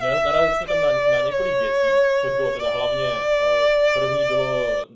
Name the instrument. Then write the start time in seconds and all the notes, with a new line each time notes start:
violin
0.00 E5
0.67 D5
1.30 C#5
2.59 D5